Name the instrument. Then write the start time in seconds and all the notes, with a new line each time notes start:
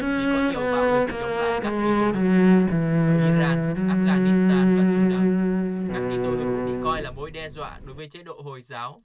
cello
0.00 C#4
0.54 B3
1.10 A#3
1.62 G#3
2.13 F#3
2.70 E3
3.75 F#3
5.89 B2